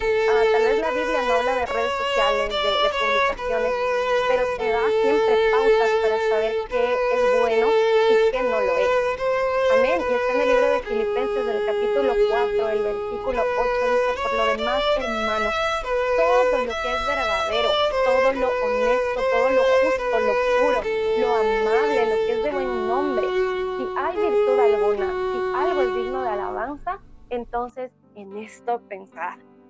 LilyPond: \new Staff \with { instrumentName = "violin" } { \time 4/4 \tempo 4 = 72 a'4 b'4 cis''4 d''8 cis''8 | b'4. a'2~ a'8 | b'4 a'4 b'4 c''4 | b'4 gis'2. |
b'4 cis''8 d''8 e''4 b'4 | e''4 d''8 c''8 b'4 c''4 | b'4 a'2 fis'4~ | fis'4 gis'4 fis'2 | }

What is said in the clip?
ah, tal vez la Biblia no habla de redes sociales, de, publicaciones, pero te da siempre pautas para saber qué es bueno y qué no lo es? Amén. Y está en el libro de Filipenses del capítulo 4, el versículo 8 dice, por lo demás, hermano, todo lo que es verdadero, todo lo honesto, todo lo justo, lo puro, lo amable, lo que es de buen nombre. Si hay virtud alguna, si algo es digno de alabanza, entonces en esto pensar.